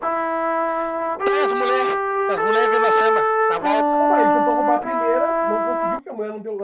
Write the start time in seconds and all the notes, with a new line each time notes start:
0.02 E4
1.19 G4
2.37 A4
3.61 D4
4.82 E4